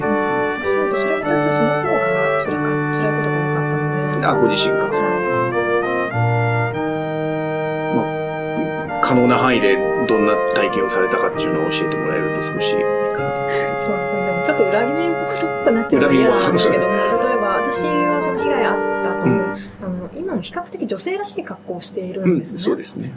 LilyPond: <<
  \new Staff \with { instrumentName = "trumpet" } { \time 4/4 \tempo 4 = 98 d''4. e''8 fis''4 e''4 | d''2. ais'4 | c''4 d''8 dis''8 f''4 g''4~ | g''2~ g''8 f''4 dis''8~ |
dis''4. d''4 dis''4.~ | dis''4. f''2~ f''8~ | f''2 cis''4 dis''4 | d''4 c''4 ais'2 | }
  \new Staff \with { instrumentName = "horn" } { \time 4/4 a'4 b'8 cis''8 d''4 cis''4 | a'2. g'4 | f'2 ais'2~ | ais'2. gis'8 g'8~ |
g'8 c''4 ais'2~ ais'8~ | ais'8 c''4 cis''2~ cis''8~ | cis''2 f'4 c''4~ | c''8 ais'4 a'4. g'4 | }
  \new Staff \with { instrumentName = "trombone" } { \time 4/4 fis'4 g'4 a'4. g'8 | fis'2. d'8 dis'8 | d'8 c'8 ais8 c'8 d'4 dis'4~ | dis'2~ dis'8 d'4 dis'8~ |
dis'8 f'2 g'4.~ | g'8 gis'2.~ gis'8~ | gis'2 ais'4 f'4~ | f'4.~ f'16 dis'16 d'2 | }
  \new Staff \with { instrumentName = "tuba" } { \time 4/4 d'4 g4 d4 a4 | d2. g4 | a4 ais4 ais,4 dis4~ | dis2~ dis8 ais4 c'8 |
ais8 a4 ais4 dis4.~ | dis8 gis4 cis2~ cis8~ | cis4. cis'8 c'8 ais8 a4 | ais4 f4 g2 | }
>>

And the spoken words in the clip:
はい私はどちらかというとその方が辛か辛いことが多かったので、あ、ご自身が。はい、まあ、可能な範囲でどんな体験をされたかっていうのを教えてもらえると少しいいかなと思うんですけど。そうですね。でもちょっと裏切り事っぽくなっちゃうのが嫌なんですけども 例えば私はその被害あった後も、う。ん。あの今も比較的女性らしい格好をしているうんん、ですね、そうですね。